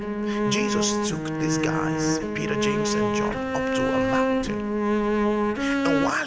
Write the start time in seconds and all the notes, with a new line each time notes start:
0.00 G#3
1.10 D#3
2.21 G#3
3.33 C4
4.45 G#3
5.56 C#4